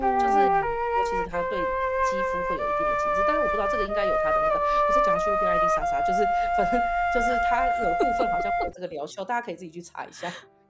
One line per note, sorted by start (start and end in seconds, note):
0.01 0.62 G4
0.62 1.26 A#4
1.32 2.58 C5
2.58 3.87 D5
3.87 4.50 D#5
4.50 5.14 D5
5.14 5.79 D#5
5.80 8.70 F5